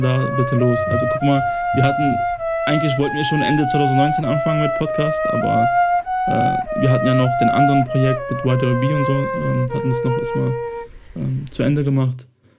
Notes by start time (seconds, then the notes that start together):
0.00 C#5
0.58 D#5
1.19 F5
2.38 E5
3.01 G#5
3.60 F#5
4.22 E5
4.83 D#5
5.41 F5
6.04 F#5
6.66 D#5
7.24 F5
7.87 D#5
8.16 C#5
8.47 C5
9.68 A#4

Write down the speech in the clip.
da bitte los? Also guck mal, wir hatten, eigentlich wollten wir schon Ende 2019 anfangen mit Podcast, aber äh, wir hatten ja noch den anderen Projekt mit YDB und so, ähm, hatten es noch erstmal ähm, zu Ende gemacht.